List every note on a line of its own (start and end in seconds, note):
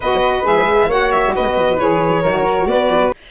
0.00 0.43 B3
0.00 0.42 F#4
0.00 0.88 B4
0.00 0.46 D#5
0.42 0.86 G#3
0.42 0.87 G#4
0.42 0.91 E5
0.86 1.31 A#3
0.86 1.78 F#4
0.86 1.33 C#5
0.86 1.11 F#5
1.11 1.33 E5
1.35 1.80 B3
1.35 2.22 B4
1.35 1.78 D#5
1.78 2.24 E3
1.78 2.24 G#4
1.78 2.66 C#5
2.22 2.67 F#3
2.22 3.12 F#4
2.22 2.66 A#4
2.66 3.12 B3
2.66 3.12 B4
2.66 3.11 D5